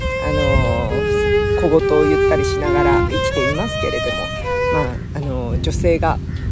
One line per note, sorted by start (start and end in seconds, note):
0.00 0.88 C5
0.88 1.77 G#4
1.78 2.64 G4
2.64 3.08 F4
3.11 3.31 C5
3.31 3.53 C#5
3.53 4.42 D#5
4.43 4.87 B4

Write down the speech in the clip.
あの小言を言ったりしながら生きていますけれども、まあ、あの女性が